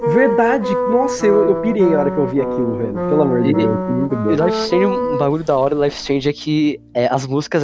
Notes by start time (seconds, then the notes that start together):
0.00 A#3
0.59 B3
1.18 E3
1.77 F#3
2.34 B2
2.93 F3
3.51 F#3
4.08 G#3
4.38 A3
4.68 B3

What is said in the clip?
Verdade. Nossa, eu, eu pirei a hora que eu vi aquilo, velho. Pelo amor de e, Deus, muito bom. E Life Strange, um bagulho da hora do Life Strange é que é, as músicas,